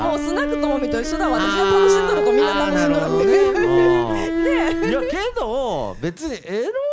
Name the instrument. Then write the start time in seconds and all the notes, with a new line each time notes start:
viola
0.00 D4
1.03 D#4
1.53 G4
2.04 G#4
2.52 D4
3.07 G4
3.55 F4
4.08 E4